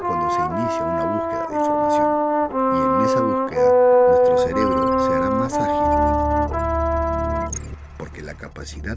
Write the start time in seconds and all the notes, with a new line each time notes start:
0.00 F4
0.50 E4
1.50 D4
2.50 C4
3.51 B3
4.50 C4
5.50 D4
6.51 E4